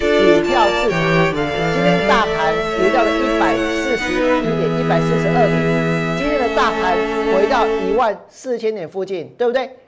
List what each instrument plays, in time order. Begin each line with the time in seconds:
0.00 cello D4, viola F4, violin A4 D5
0.43 cello A#3, violin D5 A5
0.89 cello E3, viola G4, violin C#5 G5
1.31 cello D3, viola A4, violin D5 F5
1.56 cello E3
1.76 cello F3
2.01 cello G3
2.23 cello A3, violin E5
2.69 violin C#5
2.76 viola E4
3.55 violin F#5
3.98 cello B3, viola D#4, violin B4
4.21 violin E5
4.43 cello E3, viola B3, violin G#4
6.22 cello A3, viola C#4, violin A4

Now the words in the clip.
股票市场。今天大盘跌掉了一百四十一点，一百四十二点。今天的大盘回到一万四千点附近，对不对？